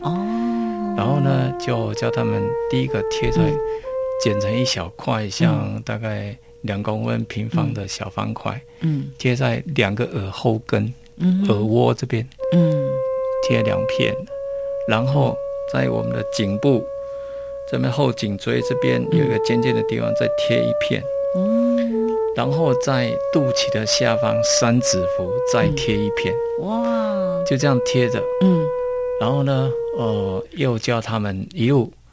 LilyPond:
\new Staff \with { instrumentName = "horn" } { \time 4/4 \tempo 4 = 63 f'2 ais'4 a'4 | c''4 ais'2.~ | ais'1~ | ais'4 c''2 cis''4~ |
cis''2.~ cis''8 b'8 | a'4 d''4 cis''4 a'8 b'8 | cis''4 d''4 cis''8 b'8 ais'4 | cis''4 b'2 ais'4 | }